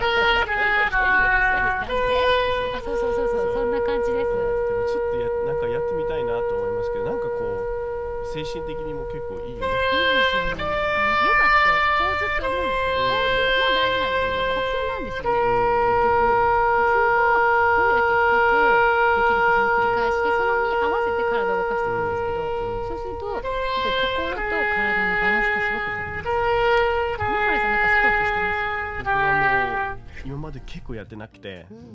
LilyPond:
\new Staff \with { instrumentName = "oboe" } { \time 4/4 \tempo 4 = 64 ais'8 gis'8 fis'4 b'4 ais'4~ | ais'1~ | ais'2~ ais'16 c''4 d''8.~ | d''4~ d''16 c''2~ c''8.~ |
c''16 ais'2.~ ais'8.~ | ais'1~ | ais'4 c''4 gis'2 | ais'4 gis'2 g'4 | }